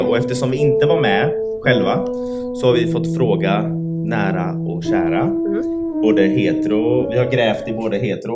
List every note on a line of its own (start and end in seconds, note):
0.00 0.54 B3
0.56 1.63 A3
1.64 2.69 B3
2.69 4.83 E3
4.84 5.91 E4
5.91 6.98 D#4
6.98 8.06 C#4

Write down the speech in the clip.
Och eftersom vi inte var med själva så har vi fått fråga nära och kära. Mm. Både hetero, vi har grävt i både hetero